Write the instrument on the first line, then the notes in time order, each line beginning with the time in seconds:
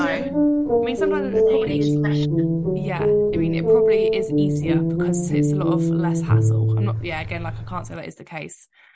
tuba
0.00 C#4
0.33 D4
0.68 A#3
0.97 G3
1.32 A3
1.66 D3
2.30 E3
2.64 F#3
2.99 G#3
3.34 E3
3.63 A3
4.28 D3
4.65 E3
4.96 F3
5.29 D3
5.60 E3
6.28 A2